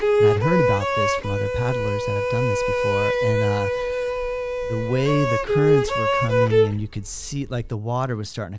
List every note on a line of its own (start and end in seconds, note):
0.00 0.41 G#4
0.41 0.80 B4
0.80 1.21 C#5
1.23 5.04 B4
5.04 5.46 C#5
5.47 5.88 G#4
5.88 6.29 C#5
6.29 6.49 B4
6.50 6.70 A4